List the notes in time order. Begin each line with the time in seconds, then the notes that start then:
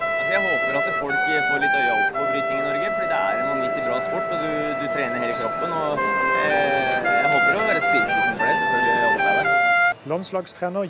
0.00 E5
1.08 F#5
1.60 G5
2.13 E5
5.96 C5
6.49 G5
7.04 F5
7.57 E5
7.81 F5
8.08 G5
8.38 A5
9.18 G5
9.44 F5